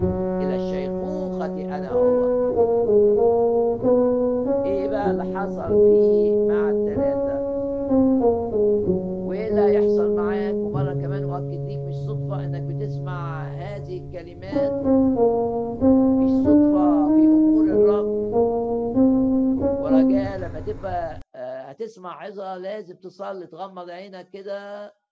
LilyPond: \new Staff \with { instrumentName = "tuba" } { \time 4/4 \tempo 4 = 95 fis2. b4 | ais8 gis8 ais4 b4 cis'4 | fis4 gis2 cis'4~ | cis'8 c'8 ais8 gis8 fis4 gis4~ |
gis4 cis2.~ | cis2. cis'8 c'8 | ais4 c'4 d'4 dis'4 | gis4 ais4 c'4 cis'8 c'8 | }